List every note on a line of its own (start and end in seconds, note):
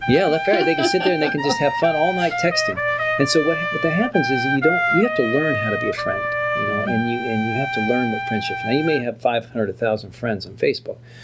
0.00 1.37 G5
1.37 1.83 A#5
1.83 2.29 G5
2.30 2.50 F5
2.50 2.73 D#5
2.76 2.99 D5
2.99 3.19 D#5
3.19 4.11 D5
4.13 4.58 G5
4.61 5.02 F5
5.02 5.94 D#5
5.96 6.86 D5
6.86 9.04 G5